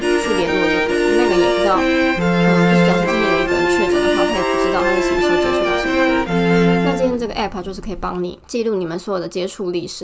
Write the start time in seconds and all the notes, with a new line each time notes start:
0.00 D4 F4 A#4 A#5
0.22 A#3 D4
0.46 D#4 G5
0.86 D4 F4 A#5
1.30 A#3 D5
1.72 C4 E4 C5 G5
2.16 F3 A4 F5
3.04 E4 G4 G5
3.46 F4 A5
3.90 D4 D5 A#5
4.33 E4 G4 C5
4.76 F4 A5
4.97 E4
5.20 D4 D5
5.41 C4
5.62 A#3 G5
5.82 C4 E4 C5
6.07 A#4
6.25 F3 C4 A4 F5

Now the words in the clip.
去联络这个人，那个人也不知道。嗯，就是假设今天有一个人确诊的话，他也不知道他在什么时候接触到什么样的人。那今天这个 app 就是可以帮你记录你们所有的接触历史。